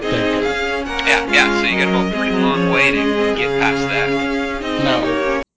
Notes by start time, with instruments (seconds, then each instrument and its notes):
0.00 cello C4, viola D#4, violin G#4 D#5
0.42 viola C#4, cello C#4, violin F5
0.85 cello A#3, violin A#4 F#5
1.27 cello G#3, violin F4 F5
1.69 cello F#3, violin A#4 D#5
2.10 cello G#3, viola C4, violin G#4
2.30 cello F#3
2.53 cello F3, viola C#4, violin C#5
2.73 cello C#3
2.92 cello G#3, violin D#5
3.16 viola C4
3.37 cello C#3, viola C#4, violin F5
4.20 cello C#4
4.60 cello C4, viola D#4, violin D#5
5.00 cello A#3, violin G4 C#5
5.24 viola C#4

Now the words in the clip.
Thank God. Yeah, yeah. So you got to go a pretty long way to to get past that. Now,